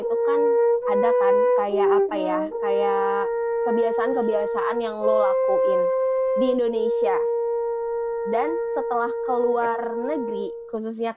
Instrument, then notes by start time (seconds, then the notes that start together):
horn
0.00 A#4
0.81 B4
1.69 G4
2.08 D#4
2.50 A#4
5.00 C5
6.64 A#4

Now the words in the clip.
itu kan ada kan kayak apa ya, kayak kebiasaan-kebiasaan yang lo lakuin di Indonesia. Dan setelah keluar negeri, khususnya